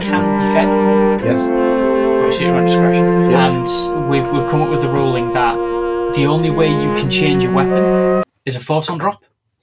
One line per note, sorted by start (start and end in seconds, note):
0.00 1.19 G3
0.00 1.20 D4
0.00 1.18 A#4
1.19 2.37 A3
1.19 2.36 C4
1.19 1.77 F4
1.19 3.55 C5
1.79 2.38 G4
2.36 3.54 F3
2.36 7.07 F4
2.36 3.56 A4
3.55 6.47 A#3
3.55 7.68 A#4
3.55 7.67 C#5
6.47 7.04 G#3
7.04 8.22 F#3
7.04 8.23 F#4
7.67 8.23 C5
7.67 8.23 D#5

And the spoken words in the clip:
can be fed, Yes. but it's at your own discretion. Yeah. And we've we've come up with the ruling that the only way you can change your weapon is a photon drop,